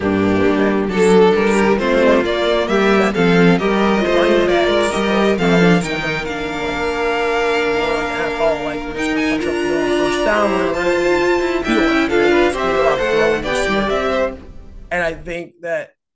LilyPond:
<<
  \new Staff \with { instrumentName = "violin" } { \time 4/4 \tempo 4 = 134 g'2 a'4 ais'4 | c''4 d''4 e''4 f''4 | dis''2 d''4 dis''4 | f''4 g''4 f''2~ |
f''1 | g''8 gis''8 ais''2. | a''2 g''4 f''4 | e''4 fis''4 g''4 e''4 | }
  \new Staff \with { instrumentName = "violin" } { \time 4/4 d'2 a'4. g'8 | f'2 g'4 a'4 | ais'4 c''4 ais'2 | a'4 ais'2.~ |
ais'1~ | ais'2 d''4 c''4~ | c''2 e''4 a'8 b'8 | c''2 d''4. c''8 | }
  \new Staff \with { instrumentName = "viola" } { \time 4/4 ais2 d'2 | c'4 ais2 c'4 | g'4 f'2 g'4 | c'8 d'8 dis'4 d'2~ |
d'1 | dis'4 f'2 g'4 | f'2 e'4 f'4 | g'4 a'4 g'2 | }
  \new Staff \with { instrumentName = "cello" } { \time 4/4 g,4 g4 fis4 g4 | a4 ais4 g4 f4 | g4 a4 ais8 gis8 g4 | f4 dis4 ais2~ |
ais1 | dis'4 d'2 e'4 | f'4. e'8 d'8 cis'8 d'4 | c'8 ais8 a4 b8 g8 c'4 | }
>>